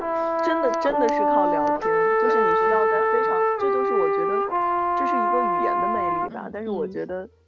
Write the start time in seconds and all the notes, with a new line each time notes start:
0.00 E4
0.90 D4
1.80 A4
3.58 G4
4.50 F4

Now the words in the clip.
真的真的是靠聊天，就是你需要在非常，这就是我觉得。这是一个语言的魅力吧，但是我觉得，